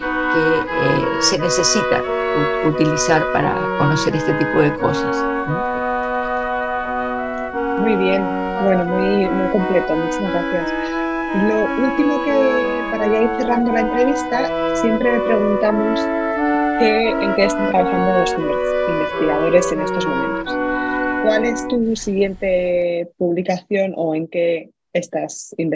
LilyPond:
<<
  \new Staff \with { instrumentName = "flute" } { \time 4/4 \tempo 4 = 88 b'4. cis''8 dis''4 e''4 | dis''4 cis''4 b'4 cis''4 | dis''2~ dis''8 e''8 fis''4~ | fis''2. gis''4~ |
gis''2. fis''4~ | fis''4 e''4 d''4 e''4 | fis''4 e''4 fis''4 d''4 | cis''2 b'2 | }
  \new Staff \with { instrumentName = "oboe" } { \time 4/4 fis'4 gis'8 ais'8 b'4 cis''4 | b'4 ais'4 gis'4 fis'4~ | fis'1 | ais'4 b'2.~ |
b'4 cis''2. | b'2. a'4~ | a'4 ais'8 b'8 cis''4 b'4~ | b'4 ais'4 fis'2 | }
  \new Staff \with { instrumentName = "clarinet" } { \time 4/4 dis'4 e'4 fis'2~ | fis'4. e'8 dis'4 cis'4 | b2. cis'4~ | cis'8 ais8 dis'8 e'8 fis'8 dis'8 e'4~ |
e'1 | dis'4 e'4 fis'4 e'4 | d'4 e'8 d'8 cis'8 fis'4. | g'4 fis'8 e'8 d'2 | }
  \new Staff \with { instrumentName = "bassoon" } { \time 4/4 b4 e4 b4 ais4 | b4 fis4 gis4 ais4 | b2 b,4 ais4 | fis4 b8 cis'8 dis'8 b8 cis'8 dis'8 |
e'8 dis'8 cis'8 b8 a8 gis8 a4 | b4 e4 b4 cis'4 | d'4 cis'8 b8 ais4 b4 | e4 fis4 b,2 | }
>>